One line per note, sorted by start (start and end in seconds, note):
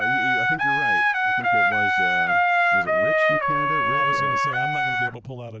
0.00 0.57 F#5
0.58 1.14 G#5
1.14 1.42 F#5
1.43 1.71 F5
1.71 2.28 F#5
2.28 2.84 F5
2.86 3.40 D#5
3.40 4.52 C#5
4.52 5.09 F#5